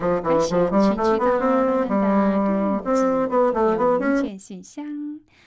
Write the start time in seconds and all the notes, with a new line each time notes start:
0.00 F3
0.23 E3
0.50 F3
0.70 G3
0.96 A3
1.18 B3
1.39 C4
1.88 G3
2.84 C4
3.29 B3
3.53 A3
3.77 B3
3.99 C#4